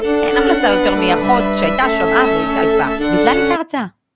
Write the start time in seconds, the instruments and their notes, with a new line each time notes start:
0.00 viola D4, bassoon D4, violin A4 F#5
0.31 bassoon C#4
0.60 bassoon B3, violin B4
0.95 bassoon A3
1.21 bassoon G3, violin E5
1.79 bassoon A3, viola C#4, violin A4
2.98 bassoon D3, viola D4, violin F#5
3.28 viola C#4